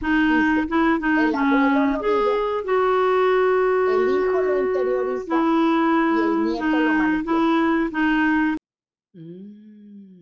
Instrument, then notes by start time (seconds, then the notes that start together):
clarinet
0.01 D#4
0.67 E4
0.99 D#4
1.32 C#4
1.99 G#4
2.64 F#4
5.27 E4
6.57 D#4
7.23 E4
7.91 D#4